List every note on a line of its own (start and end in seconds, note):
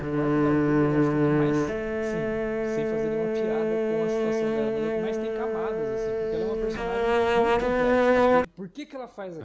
0.00 1.67 D3
1.67 6.75 A3
6.76 7.60 A#3
7.60 8.44 B3